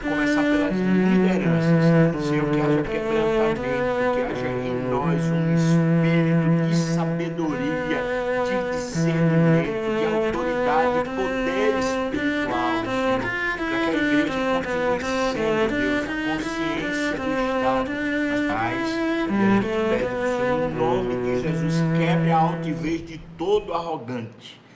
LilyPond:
\new Staff \with { instrumentName = "cello" } { \time 4/4 \tempo 4 = 84 d'4 fis4 e4 d4 | a4 b4 b,4 e4~ | e2~ e8 b4.~ | b8 e4 a4 b4 c'8~ |
c'4 d'8 e'8 c'8 f'8 e'8 d'8 | c'8 b8 c'8 a8 d'8 dis'8 e'8 d'8 | c'4 d'4 e'4 g8 a8 | b4 b,4 e2 | }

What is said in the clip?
começar pelas lideranças. Senhor, que haja quebrantamento, que haja em nós um espírito espírito de sabedoria, de discernimento, de autoridade poder espiritual, Senhor, para que a igreja continue sendo, Deus, a consciência do Estado, mas e a gente pede que o Senhor, no nome de Jesus, quebre a altivez de todo arrogante,